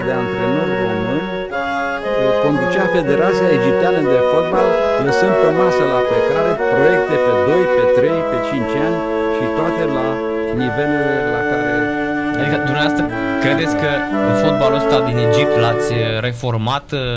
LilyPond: <<
  \new Staff \with { instrumentName = "clarinet" } { \time 4/4 \tempo 4 = 119 cis''2. f''4 | dis''4 gis''4 cis''2 | dis''4 e''4 fis''8 e''8 dis''4~ | dis''8 e''8 fis''4 dis''4 b'4 |
e''4 cis''2.~ | cis''4 fis''2.~ | fis''2 g''4 fis''4 | e''2 d''2 | }
  \new Staff \with { instrumentName = "horn" } { \time 4/4 ais'2. cis''4 | c''4 cis''8 b'8 ais'2 | b'2 cis''4 b'4~ | b'4 cis''4 b'2~ |
b'4 a'2.~ | a'1~ | a'1 | b'4 a'2. | }
  \new Staff \with { instrumentName = "cello" } { \time 4/4 fis'2. gis'4~ | gis'2 fis'2~ | fis'4 gis'4 fis'2 | gis'4 fis'2. |
e'1~ | e'4 d'2.~ | d'2 e'4 d'4~ | d'4 cis'4 fis'2 | }
  \new Staff \with { instrumentName = "bassoon" } { \time 4/4 fis2. cis4 | gis4 f4 fis2 | b4 ais8 gis8 ais4 b4 | ais8 gis8 ais4 b2 |
gis4 a2.~ | a4 d2.~ | d4 d'4 cis'4 d'4 | g4 a4 d2 | }
>>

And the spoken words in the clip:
de antrenori români uh, conducea Federația Egipteană de Fotbal lăsând pe masă la plecare proiecte pe 2, pe 3, pe 5 ani și toate la nivelele la care uh, Adică dumneavoastră lucra- credeți lucrau. că fotbalul ăsta din Egipt l-ați reformat uh,